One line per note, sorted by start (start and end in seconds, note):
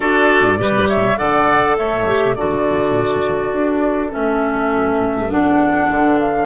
0.00 0.56 D4
0.00 0.57 F#4
0.00 0.58 A4
0.00 0.87 D5
0.57 1.18 G3
0.57 1.16 G4
0.57 0.88 B4
0.88 1.18 C#5
0.88 1.17 E5
1.16 1.77 D3
1.16 2.05 A4
1.16 1.77 D5
1.16 1.76 F#5
1.77 2.36 A3
1.77 2.36 C#5
1.77 2.34 E5
2.06 2.36 G4
2.34 3.52 D3
2.34 4.10 F#4
2.34 6.45 A4
2.34 4.11 D5
3.52 4.11 D4
4.10 5.30 A3
4.10 5.27 C#4
4.10 5.30 E5
5.30 6.45 D4
5.30 5.89 D4
5.30 6.18 F#5
5.90 6.45 D3
6.19 6.45 F5